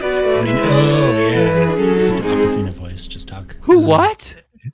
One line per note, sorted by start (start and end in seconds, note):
0.00 0.24 B3
0.00 0.43 F#4
0.00 1.12 B4
0.00 0.44 D5
0.24 0.44 A3
0.43 0.88 G#3
0.43 1.64 E4
0.43 0.66 E5
0.66 0.88 D5
0.90 1.34 A3
0.90 1.32 C#5
1.12 1.55 A4
1.32 1.77 E3
1.32 1.76 B4
1.55 1.99 G#4
1.67 1.77 D4
1.77 2.18 F#3
1.77 1.97 C#4
1.77 2.22 A4
1.97 2.08 D#4
1.97 2.09 F#4
2.09 2.23 C#4
2.09 2.20 E4
2.18 2.62 G#3
2.18 2.65 D#4
2.18 2.66 G#4
2.24 2.68 C4